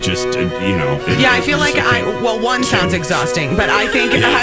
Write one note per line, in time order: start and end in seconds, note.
0.00 0.49 B2
0.00 0.46 B3
0.00 0.48 F#4
0.00 0.72 D#5
0.46 0.98 B3
0.46 3.90 F#4
0.46 0.98 B4
0.75 0.87 E5
0.87 0.99 D#5
0.98 1.48 A#3
0.98 1.48 C#5
0.98 1.45 F#5
1.45 2.45 B3
1.45 2.46 B4
1.45 2.44 D#5
2.44 2.95 A#3
2.44 2.93 C#5
2.44 2.95 C#5
2.95 3.45 B3
2.95 3.44 B4
2.95 3.92 D#5
3.45 3.90 C4
3.45 4.41 G#4
3.90 4.40 B3
3.90 4.41 F4
3.90 4.41 G#5